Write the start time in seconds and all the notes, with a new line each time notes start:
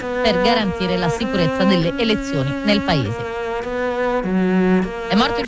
0.00 B3
0.60 A#3
1.20 C4
1.84 C#4
3.05 A#3
3.64 B3
4.23 F#3
4.83 A#3